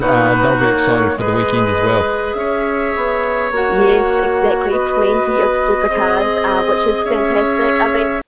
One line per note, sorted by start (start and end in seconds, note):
0.00 0.57 B3
0.00 1.15 D#4
0.00 1.18 F#4
0.00 0.60 B4
0.59 1.15 A#3
0.59 1.18 C#5
1.15 2.33 G#3
1.15 3.53 G#4
1.15 2.37 B4
1.15 2.33 D#5
2.33 2.93 C#4
2.33 4.72 C#5
2.33 3.51 E5
2.96 3.51 B3
3.51 4.69 A#3
3.51 5.88 F#4
3.51 4.71 F#5
4.69 5.87 B3
4.69 5.89 B4
4.69 7.05 D#5
5.87 7.04 C4
5.87 8.22 G#4
5.87 7.04 D#5
7.04 8.22 C#4
7.04 8.22 C#5
7.04 8.22 E5